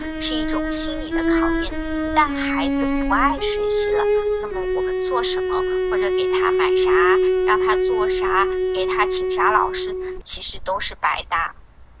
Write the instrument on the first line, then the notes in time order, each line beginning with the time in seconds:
viola
0.00 D#4
1.10 E4
1.70 D#4
2.26 C#4
3.37 G#4
4.50 F#4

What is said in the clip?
是一种心理的考验。一旦孩子不爱学习了，那么我们做什么，或者给他买啥，让他做啥，给他请啥老师，其实都是白搭。